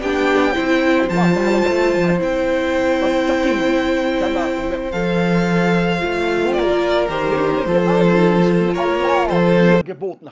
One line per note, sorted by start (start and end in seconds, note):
0.00 0.55 B3
0.00 0.53 D4
0.00 0.55 G4
0.00 1.09 G5
0.53 1.09 C4
0.53 1.08 E4
0.53 6.55 C5
1.09 1.35 F3
1.09 2.18 F4
1.09 2.18 A5
1.35 1.62 G3
1.68 1.95 A3
1.95 2.20 F3
2.18 4.93 C4
2.18 4.91 E4
2.18 4.91 G5
4.91 6.02 F3
4.91 5.99 A4
4.91 6.52 F5
5.99 6.58 A3
5.99 7.08 F4
6.52 7.66 A#4
6.52 7.07 D5
6.60 7.09 A#3
7.09 7.63 D#3
7.09 7.63 G4
7.09 8.73 C5
7.66 8.75 F3
7.66 9.81 F4
7.66 8.74 A4
8.73 9.29 A#3
8.73 9.28 A#4
8.73 9.28 C#5
9.28 9.81 F3
9.28 9.81 A4
9.28 9.81 C5